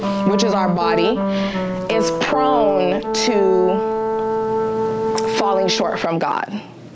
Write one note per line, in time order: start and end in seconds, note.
0.00 0.75 G3
0.79 1.14 A3
1.14 1.51 G3
1.52 1.88 F#3
1.88 2.26 E3
2.27 3.01 D3
3.01 6.01 A3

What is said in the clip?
which is our body, is prone to falling short from God.